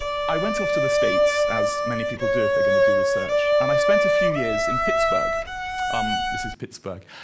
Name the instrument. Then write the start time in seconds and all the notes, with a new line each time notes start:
violin
0.00 D5
2.19 C#5
3.28 D5
4.35 E5
5.46 F#5